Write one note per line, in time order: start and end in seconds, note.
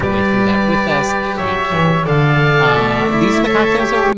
0.00 1.36 G3
0.00 2.04 G4
0.00 1.37 B4
0.00 1.36 D5
1.36 1.73 F#3
1.36 2.04 C#5
1.36 2.05 E5
1.73 2.06 E3
2.04 2.75 D3
2.04 3.08 A4
2.04 3.42 D5
2.04 2.75 F5
2.75 4.13 A3
2.75 4.12 E5
3.11 3.44 E4
3.44 3.79 A4
3.44 4.13 C#5
3.79 4.13 G4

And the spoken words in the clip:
the way through that with us, thank you. Uh, these are the cocktails that we're going